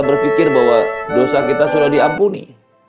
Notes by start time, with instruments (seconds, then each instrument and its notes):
0.00 tuba A3, trombone A4, horn C#5, trumpet E5
1.08 tuba D4, horn D5, trumpet F#5
1.39 tuba C#4
1.65 tuba B3, trombone D4, trumpet G5
1.93 horn B4, trumpet F#5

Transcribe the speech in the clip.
berpikir bahwa dosa kita sudah diampuni